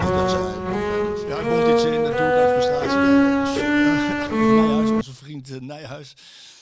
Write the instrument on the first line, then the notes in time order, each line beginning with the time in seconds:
double bass
0.00 F#3
0.71 G#3
1.42 A#3
2.11 B3
2.85 C#4
3.58 D4
4.30 A3